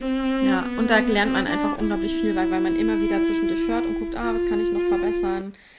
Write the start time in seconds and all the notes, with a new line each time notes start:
0.00 C4
0.60 B3
1.22 C4
1.46 D4
1.79 E4
4.22 F4